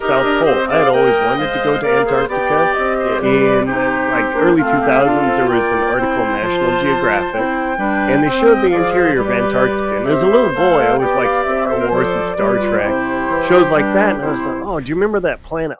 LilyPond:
<<
  \new Staff \with { instrumentName = "flute" } { \time 4/4 \tempo 4 = 131 dis''4. f''8 g''4 f''4~ | f''4 g''4 dis''4 d''4 | c''2 f''2 | g''2 a''2 |
g''2. f''4 | d''2 e''4 f''4 | g''8 f''8 e''4 d''2 | c''2 b'4 c''4 | }
  \new Staff \with { instrumentName = "oboe" } { \time 4/4 ais'4 c''8 d''8 dis''2 | d''8 c''8 d''4. c''8 b'4 | g'2 f'8 g'8 a'4 | d''4 c''2.~ |
c''4 b'4 c''8 dis''8 d''8 c''8 | b'2 c''2 | d''4. c''4. b'4 | g'1 | }
  \new Staff \with { instrumentName = "clarinet" } { \time 4/4 g'4. gis'8 ais'4 c''4 | ais'8 gis'8 g'2. | dis'4. d'8 c'4 f'4~ | f'4 e'4 f'2 |
e'4 d'4 c'4 gis'4 | g'2. a'4 | g'4. a'16 ais'16 a'4 g'8 f'8 | e'2 d'4 e'4 | }
  \new Staff \with { instrumentName = "bassoon" } { \time 4/4 dis'8 d'8 c'4 ais4 gis4 | ais4 b4 c'4 g4 | c4 c'8 ais8 a4 d'8 c'8 | ais4 c'4 f2 |
c'4 g4 c'4 f4 | g2 c'8 b8 a4 | b4 c'4 f4 g4 | c4 e8 f8 g4 c4 | }
>>